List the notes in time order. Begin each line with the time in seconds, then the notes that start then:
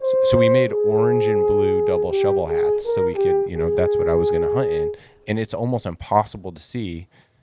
0.00 C5
0.69 G#4
2.08 G4
2.46 G#4
2.84 A#4
3.14 G4
3.54 G#4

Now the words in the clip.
So, so we made orange and blue double shovel hats so we could you know that's what I was going to hunt in, and it's almost impossible to see